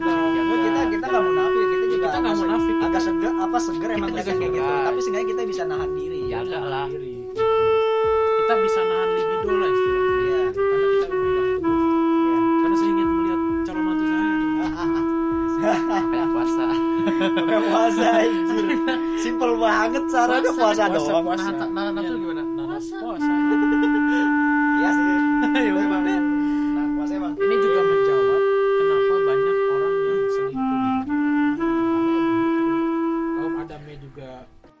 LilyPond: \new Staff \with { instrumentName = "clarinet" } { \time 4/4 \tempo 4 = 57 e'4 fis'4 e'2 | fis'2. a'4~ | a'4 fis'4 g'8 fis'8 e'4~ | e'4 dis'4 e'2~ |
e'1~ | e'2 d'2~ | d'2 g'2~ | g'4 c'8 d'8 e'2 | }